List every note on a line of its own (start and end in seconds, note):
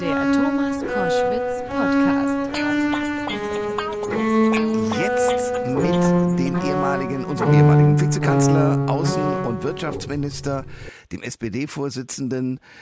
0.00 0.82 C#4
0.87 1.68 B3
1.68 2.50 C#4
2.50 3.30 D4
3.30 4.12 G#3
4.13 4.92 A3
4.92 5.74 B3
5.80 6.58 F3
6.58 7.40 F#3
7.44 8.24 D3
8.24 9.05 C#3
9.05 9.87 F#3